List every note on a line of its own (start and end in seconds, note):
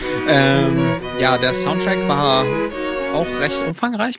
0.00 0.50 B3
0.00 0.49 D#4
0.00 0.50 F#4
0.00 0.75 B4
0.52 0.99 E3
0.52 0.99 E4
0.52 0.76 G#4
0.75 1.01 A#4
0.75 1.00 C#5
0.99 1.48 B2
0.99 2.23 F#4
0.99 1.72 B4
0.99 1.47 D#5
1.47 2.23 F#3
1.47 2.22 C#5
1.72 2.20 A#4
2.20 2.72 G#3
2.20 2.50 D#4
2.20 2.69 G#4
2.20 2.69 B4
2.51 2.71 E4
2.69 3.21 A#3
2.69 2.96 D#4
2.69 3.71 F#4
2.69 3.19 C#5
2.97 3.22 C#4
3.21 3.45 B3
3.21 3.47 B3
3.21 3.46 D#5
3.45 3.71 A#3
3.45 3.70 C#4
3.45 3.71 C#5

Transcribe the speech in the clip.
Ähm, ja, der Soundtrack war auch recht umfangreich.